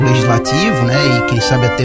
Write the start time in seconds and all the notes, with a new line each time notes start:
0.00 C4 D#4 G4 C5
0.20 F4 D5
0.42 G4 D#5
0.49 C5
0.91 D4 F4 F5
1.35 B3 D4 D5 G5
1.60 F5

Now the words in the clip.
legislativo, né, e quem sabe até